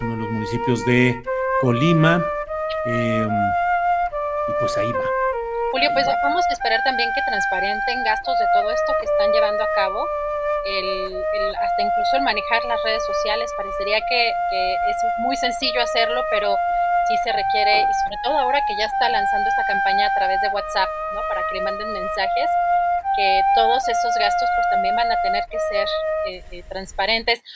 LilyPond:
\new Staff \with { instrumentName = "flute" } { \time 4/4 \tempo 4 = 73 ais'4. c''8 d''4 dis''4 | f''4 d''4 c''8 ais'8 f''4 | g''2 f''8 dis''8 d''8 dis''8 | d''4. dis''8 f''4 d''4~ |
d''4 f''2 dis''4 | f''4 g''4 gis''4 g''4~ | g''4 dis''2 f''4 | g''4 f''2 dis''4 | }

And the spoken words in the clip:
uno de los municipios de Colima. Em, y pues ahí va. Julio, pues vamos a esperar también que transparenten gastos de todo esto que están llevando a cabo el, hasta incluso el manejar las redes sociales. Parecería que, que, es muy sencillo hacerlo, pero sí se requiere, y sobre todo ahora que ya está lanzando esta campaña a través de WhatsApp, ¿no? Para que le manden mensajes, que todos esos gastos pues también van a tener que ser eh, eh, transparentes.